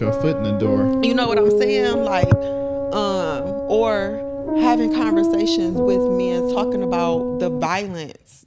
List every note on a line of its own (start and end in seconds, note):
0.02 0.63 C#4
0.63 1.26 C4
1.28 1.90 G#3
1.90 4.46 C#4
4.47 5.09 D#4
5.09 5.72 E4
5.74 7.66 B3